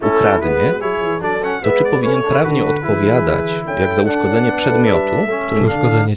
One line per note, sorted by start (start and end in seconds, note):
0.00 0.42 A3
0.00 0.41 C#4
0.00 0.60 E4
0.00 0.40 A4
0.40 0.82 G#3
0.40 0.80 B3
0.40 0.81 B4
0.63 0.79 F#4
0.79 1.00 F#3
0.79 1.20 E4
0.79 1.20 G#4
0.79 1.21 C#5
1.00 1.21 E3
1.20 1.61 F#3
1.20 1.40 D4
1.20 1.60 A4
1.20 1.43 D5
1.42 1.62 C#4
1.42 1.63 F#5
1.62 2.02 G#3
1.62 2.03 B3
1.62 2.23 B4
1.62 1.83 E5
1.84 2.02 D5
2.02 2.42 A3
2.02 2.23 C#4
2.02 2.43 C#5
2.24 2.31 D4
2.24 2.82 A4
2.31 2.41 E4
2.43 2.82 D3
2.43 2.82 F#4
2.43 3.65 B4
2.82 3.64 E3
2.82 4.04 E4
2.82 3.64 G#4
3.65 4.06 C#4
3.65 4.46 A4
3.65 4.05 G5
4.05 5.28 D4
4.05 4.26 D4
4.05 4.86 F#5
4.26 4.44 C#4
4.44 4.65 B3
4.44 5.25 B4
4.68 4.88 A3
4.86 5.25 G3
4.86 5.67 E5
5.25 5.66 A3
5.25 5.67 C#4
5.25 6.06 A4
5.67 6.08 D3
5.67 6.08 D4
5.67 6.08 F5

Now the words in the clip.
ukradnie, to czy powinien prawnie odpowiadać jak za uszkodzenie przedmiotu, którym... Czy uszkodzenie